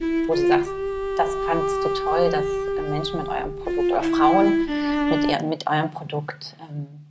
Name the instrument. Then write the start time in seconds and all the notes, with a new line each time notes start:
viola
0.00 E4
0.32 F4
0.65 G4
3.65 F4
4.00 E4
4.67 D4